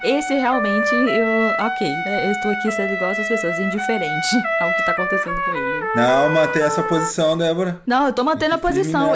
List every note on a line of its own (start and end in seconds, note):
0.00 0.52 F#5
0.52 1.06 D5
1.06 1.60 E5
1.60 2.67 F#5
2.67 3.75 E5
3.77 4.44 F#5
4.44 4.97 E5
4.97 5.24 D5
5.26 5.53 C#5
5.54 5.80 B4
5.80 6.07 A4
6.07 6.60 B4
6.60 7.14 A4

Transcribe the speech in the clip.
Esse realmente, eu. Ok. né, Eu estou aqui sendo igual essas pessoas, indiferente ao que tá acontecendo com ele. Não, manter essa posição, Débora. Não, eu tô mantendo a posição.